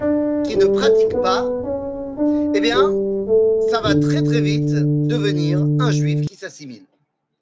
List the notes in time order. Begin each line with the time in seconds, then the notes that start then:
0.00 D4
0.54 G3
0.81 A3
1.13 B3
1.63 C#4
2.17 D4
2.74 G3
3.27 A3
3.84 D3